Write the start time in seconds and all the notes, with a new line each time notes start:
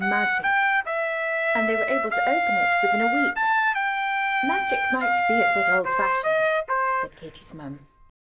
0.00 F#5
0.42 G5
0.85 E5
2.10 F5
3.35 A5
3.74 G5
5.00 F5
5.84 C5
6.23 D#5
6.68 C5